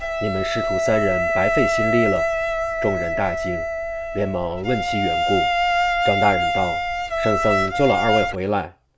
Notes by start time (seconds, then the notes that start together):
0.00 E5
4.63 F5
7.10 E5
7.70 F5